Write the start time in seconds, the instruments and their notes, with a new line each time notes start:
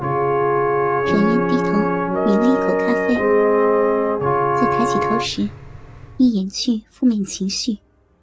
0.00 tuba C#3, trombone F4, horn G#4, trumpet C#5
1.04 tuba F3, trombone C#4
2.07 tuba F#3, horn A#4
2.14 trumpet D#5
3.15 tuba G#3, trombone C4, horn G#4
4.20 tuba C#3, trombone F4, trumpet C#5